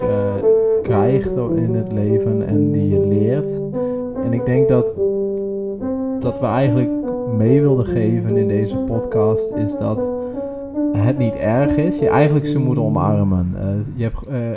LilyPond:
\new Staff \with { instrumentName = "tuba" } { \time 4/4 \tempo 4 = 145 b4 a4 g4 fis8 e8 | fis4 g4 d4 g4~ | g4 b4 c'8 b8 a4 | g2 c'4 cis'4 |
d'4 b4 a8 g8 f4 | g4 c'8 b8 a4 d'8 cis'8 | b4 cis'4 d'4 cis'4 | d'4 a4 d2 | }